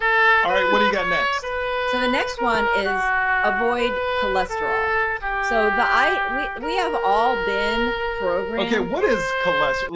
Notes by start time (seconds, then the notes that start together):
0.00 A4
0.49 B4
0.94 C#5
1.42 B4
2.37 A#4
2.83 F#4
3.77 B4
4.49 A4
5.21 G4
6.61 A#4
8.99 C5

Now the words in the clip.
All right. What do you got next? So the next one is avoid cholesterol. So the I we we have all been programmed. Okay, what is cholesterol?